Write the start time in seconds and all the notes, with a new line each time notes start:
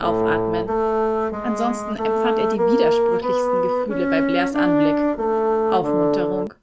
0.01 A2
0.66 A3
1.31 G#3
1.97 A3
2.57 A#3
3.21 B3
3.89 C#4
4.52 D4
5.17 A3
5.81 D3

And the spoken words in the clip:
aufatmen. Ansonsten empfand er die widersprüchlichsten Gefühle bei Blairs Anblick. Aufmunterung